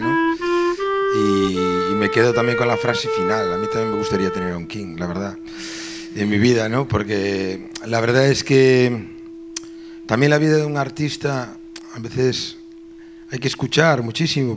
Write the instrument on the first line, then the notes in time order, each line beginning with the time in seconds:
clarinet
0.00 E4
0.38 F4
0.77 G4
1.53 A4
2.29 A#4
3.03 A4
4.54 E4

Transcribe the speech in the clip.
¿no? Y, y, me quedo también con la frase final. A mí también me gustaría tener un King, la verdad, en mi vida, ¿no? Porque la verdad es que también la vida de un artista a veces hay que escuchar muchísimo